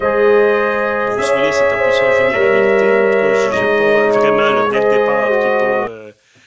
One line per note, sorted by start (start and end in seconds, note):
0.00 1.17 G#3
0.00 2.33 G#4
0.00 1.16 C5
0.00 1.17 D#5
1.17 2.34 C#4
1.17 1.78 C#5
1.17 3.51 E5
1.78 2.33 C5
2.33 3.51 G3
2.33 3.50 A#4
2.33 4.68 C#5
3.51 5.87 G#3
3.51 4.69 D#4
3.51 4.10 D#5
4.12 4.71 C#5
4.73 5.30 G#4
4.73 5.87 C5
4.73 5.87 D#5
5.30 5.87 F#4